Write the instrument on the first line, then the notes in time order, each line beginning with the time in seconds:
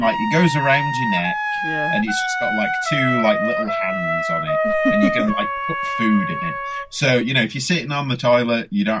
trumpet
0.00 A#5
1.22 G#5
2.06 F#5
2.85 E5
3.24 D#5
3.67 E5
4.46 D#5
5.27 C#5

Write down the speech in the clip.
Like it goes around your neck. Yeah. and it's just got like two like little hands on it and you can like put food in it so you know if you're sitting on the toilet you don't